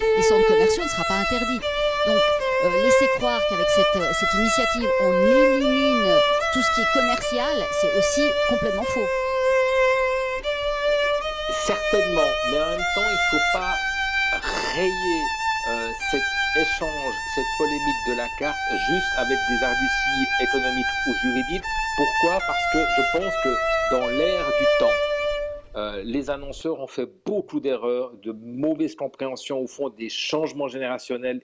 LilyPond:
\new Staff \with { instrumentName = "violin" } { \time 4/4 \tempo 4 = 75 a'4 e''4 d''4 c''4 | d''4 e''4 c''4 d''4 | e''4 d''2 c''4~ | c''4 d''4 dis''2 |
f''4 g''4 a''2 | g''4 a''2 g''4~ | g''2. a''4 | f''4 e''4 d''2 | }